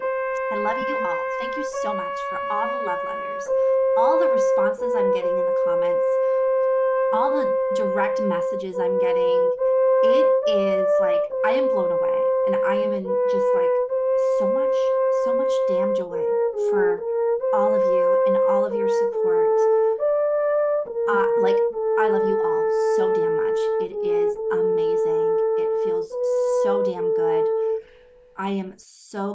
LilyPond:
\new Staff \with { instrumentName = "horn" } { \time 4/4 \tempo 4 = 69 c''2 cis''2 | c''4. b'8 c''2~ | c''2 b'4 c''4 | d''4 c''2 b'4 |
c''2~ c''8 ais'8 gis'8 ais'8 | c''4. ais'8 a'4 d''4 | ais'4 a'2~ a'8 gis'8 | a'2 b'4 a'4 | }